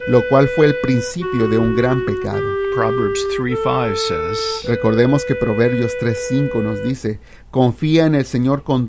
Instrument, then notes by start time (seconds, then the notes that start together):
clarinet
0.00 B4
1.19 F#4
2.29 G4
3.47 A4
4.63 B4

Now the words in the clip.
lo cual fue el principio de un gran pecado. Proverbs 3 5 says, Recordemos que Proverbios 3:5 nos dice, confía en el Señor con